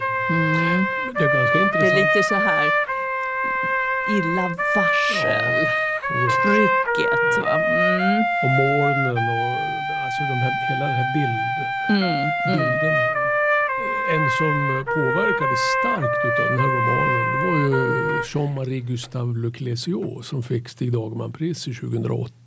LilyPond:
\new Staff \with { instrumentName = "trumpet" } { \time 4/4 \tempo 4 = 105 c''2 d''4 dis''4 | d''4 c''2. | d''4 dis''4. cis''8 c''4 | ais'4 dis''4 f''2 |
g''1~ | g''4 f''4 dis''4 d''4 | c''2 ais'4 c''4 | d''4 c''2 ais'4 | }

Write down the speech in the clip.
Mm. Det är ganska intressant. Det är lite så här illavarsel. Ja. Oh, ja. Trycket. Ja. Va? Mm. Och molnen och alltså de här, hela den här bild, mm. mm. bilderna. Va? En som påverkade starkt av den här romanen det var ju Jean-Marie Gustave Leclésio som fick Stig Dagerman-priset 2008.